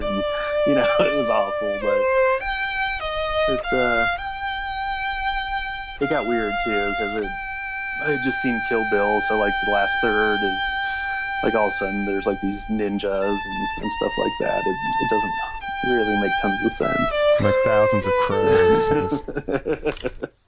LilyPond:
\new Staff \with { instrumentName = "violin" } { \time 4/4 \tempo 4 = 100 d''2. c''4 | g''4 dis''4 f''4 g''4~ | g''2 f''2 | g''1~ |
g''1~ | g''2 a''4 ais''4 | a''2 g''2 | e''8 d''8 c''4 b'8 a'4. | }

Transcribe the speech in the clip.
and you know it was awful, but it uh it got weird too because it I had just seen Kill Bill, so like the last third is like all of a sudden there's like these ninjas and, and stuff like that. It it doesn't really make tons of sense. Like thousands of crows.